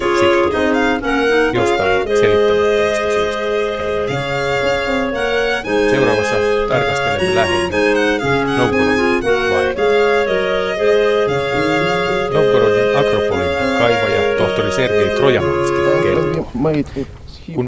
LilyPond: <<
  \new Staff \with { instrumentName = "violin" } { \time 4/4 \tempo 4 = 117 cis''4 dis''8 f''8 fis''4 f''4 | dis''1 | f''2 fis''4 gis''4~ | gis''4 f''4 ais''4 gis''8 fis''8 |
f''8 fis''8 gis''4 fis''4 f''4 | dis''2 f''2 | dis''2 f''2 | dis''2 cis''2 | }
  \new Staff \with { instrumentName = "clarinet" } { \time 4/4 gis'2 ais'4 gis'8 ais'8 | c''1 | cis''2. c''4~ | c''4 cis''2 c''4 |
gis'2 ais'8 c''8 cis''4~ | cis''4 c''4 cis''2 | c''2 cis''2~ | cis''4 c''4 gis'2 | }
  \new Staff \with { instrumentName = "clarinet" } { \time 4/4 f'4 dis'4 cis'8 dis'8 f'8 fis'8 | gis'1~ | gis'2 ais'4 dis'4 | gis'2 fis'8 f'8 dis'4 |
cis'4 dis'8 f'8 fis'4 gis'4 | ais'4 gis'2.~ | gis'2. ais'4~ | ais'4 gis'8 fis'8 f'2 | }
  \new Staff \with { instrumentName = "tuba" } { \time 4/4 cis'4 c'4 ais4 cis'4 | gis1 | cis4 cis'8 c'8 ais4 gis4~ | gis4 cis4 fis4 gis4 |
cis4 c'4 ais4 gis4 | fis4 gis4 cis8 dis8 f8 fis8 | gis2 cis'8 c'8 ais8 gis8 | fis4 gis4 cis2 | }
>>